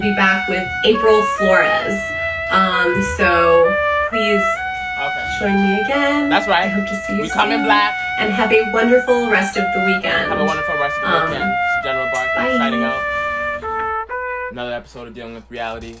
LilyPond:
\new Staff \with { instrumentName = "trumpet" } { \time 4/4 \tempo 4 = 132 fis''2 cis''4 dis''4 | e''2 b'4 cis''4 | d''4 e''4 fis''2 | g''4 e''2. |
fis''1 | g''4 f''4 e''8 d''4.~ | d''4 f''4 e''2 | d''2 a'4 b'4 | }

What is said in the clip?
be back with April Flores. Um, so please Okay. join me again. That's right. I hope to see you We soon. come in black. And have a wonderful rest of the weekend. Have a wonderful rest of the Um, weekend. It's General Barker bye. signing out. Another episode of Dealing with Reality.